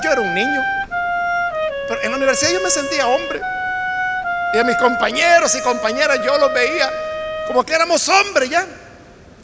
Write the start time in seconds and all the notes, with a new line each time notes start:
0.00 G5
0.90 F5
1.51 D#5
1.69 C#5
3.40 F#5
4.23 F5
5.09 D#5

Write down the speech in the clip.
Yo era un niño, pero en la universidad yo me sentía hombre. Y a mis compañeros y compañeras yo los veía como que éramos hombres ya.